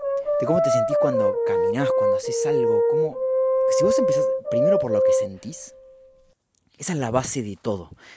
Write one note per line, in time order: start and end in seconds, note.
0.00 0.22 C#5
0.25 0.46 D5
0.46 0.90 E5
0.90 1.12 D5
1.12 1.33 C5
1.33 1.77 A#4
1.78 2.22 C5
2.23 3.11 A#4
3.11 4.44 C5
4.44 4.87 D5
4.87 5.31 C5